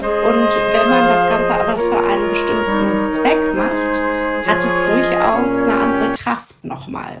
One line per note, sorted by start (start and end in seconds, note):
0.00 0.88 G#3
0.00 1.79 G#4
0.00 1.75 C5
0.00 0.86 D#5
0.86 1.75 F3
0.86 1.29 F5
1.29 1.73 D#5
1.75 2.19 A#3
1.75 2.66 F4
1.75 3.52 A#4
1.75 3.53 C#5
2.19 2.63 G#3
2.65 3.09 G3
2.65 4.43 D#4
3.11 3.55 D#3
3.54 4.43 G#3
3.54 5.74 G#4
3.54 4.43 C5
4.44 5.32 F3
4.44 5.31 F4
4.44 4.86 C#5
4.86 5.30 D#5
5.31 6.16 A#2
5.31 6.16 C#4
5.31 6.16 C#5
5.74 6.16 G4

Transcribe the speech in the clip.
Und wenn man das Ganze aber für einen bestimmten Zweck macht, hat es durchaus eine andere Kraft nochmal.